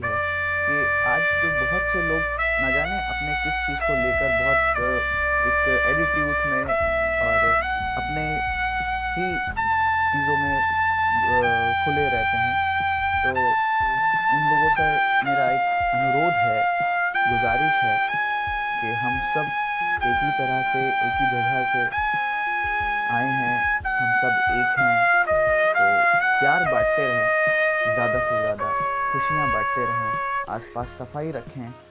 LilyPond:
\new Staff \with { instrumentName = "trumpet" } { \time 4/4 \tempo 4 = 63 d''2~ d''8 e''8 fis''4 | e''4 d''2 e''4 | fis''2 a''2 | g''2 a''4. g''8 |
f''2 g''4 gis''4~ | gis''4 g''2 gis''4~ | gis''4 fis''4 f''8 dis''8 f''8 fis''8 | dis''2 cis''2 | }